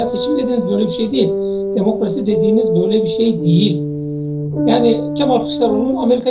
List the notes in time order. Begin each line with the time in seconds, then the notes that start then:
0.00 B3
1.12 G3
2.28 A3
3.37 D3
4.55 D4
5.65 C4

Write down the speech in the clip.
Ya seçim dediğiniz böyle bir şey değil. Demokrasi dediğiniz böyle bir şey değil. Yani Kemal Kılıçdaroğlu'nun Amerika